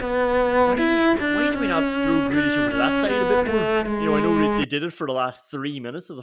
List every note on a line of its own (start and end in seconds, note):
0.00 0.77 B3
0.77 1.16 E4
1.20 1.53 D4
1.53 2.30 C#4
2.34 2.71 D4
2.71 3.07 C#4
3.07 3.45 B3
3.47 3.85 A3
3.85 4.62 G#3